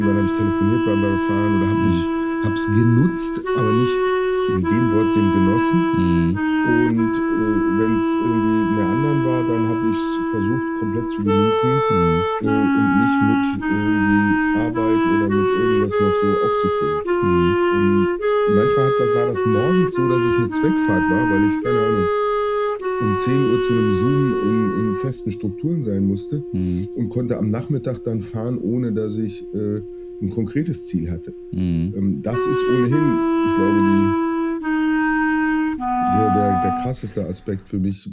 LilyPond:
\new Staff \with { instrumentName = "clarinet" } { \time 4/4 \tempo 4 = 52 e'2. fis'4 | e'4. dis'8 e'2~ | e'4.~ e'16 a'4 cis'4 dis'16~ | dis'8. e'8 fis'8 gis'4 f'4 gis'16~ |
gis'8. fis'8 f'8 dis'4 gis'4 fis'16~ | fis'4.~ fis'16 f'2~ f'16~ | f'1 | fis'8 e'4. dis'4 b4 | }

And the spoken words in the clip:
und dann habe ich telefoniert beim Fahren oder habe mhm. es genutzt, aber nicht in dem Wortsinn genossen. Mhm. Und äh, wenn es irgendwie mehr anderen war, dann habe ich versucht, komplett zu genießen Mhm. äh, und nicht mit irgendwie Arbeit oder mit irgendwas noch so aufzufüllen. Mhm. Um, manchmal hat das, war das morgens so, dass es eine Zweckfahrt war, weil ich, keine Ahnung, um 10 Uhr zu einem Zoom in, in festen Strukturen sein musste Mhm. und konnte am Nachmittag dann fahren, ohne dass ich äh, ein konkretes Ziel hatte. Mhm. Ähm, das ist ohnehin, ich glaube, die, der, der, der krasseste Aspekt für mich